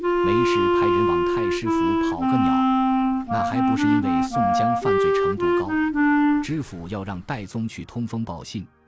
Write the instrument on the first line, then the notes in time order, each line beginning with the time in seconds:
clarinet
0.00 F4
1.62 E4
2.17 C4
3.26 A#3
3.51 C4
3.76 D4
4.01 C4
4.29 A#3
4.81 G4
5.37 F4
5.64 D#4
5.91 D4